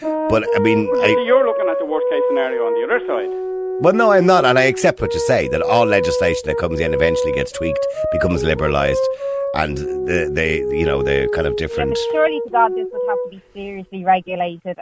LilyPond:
\new Staff \with { instrumentName = "horn" } { \time 4/4 \tempo 4 = 144 dis'4 ais'4 b'4 cis''4~ | cis''8 b'4. ais'4 fis'4~ | fis'1 | ais'4 b'2~ b'8 ais'8 |
b'2 cis''4 dis''4 | gis'8 ais'8 c''4 cis''4 fis'4~ | fis'4 gis'2. | ais'2 fis'4 b'4 | }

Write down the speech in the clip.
But I mean, Well, I, see, you're looking at the worst case scenario on the other side. Well, no, I'm not, and I accept what you say that all legislation that comes in eventually gets tweaked, becomes liberalised, and the, they, you know, they're kind of yeah, but different. surely to God, this would have to be seriously regulated.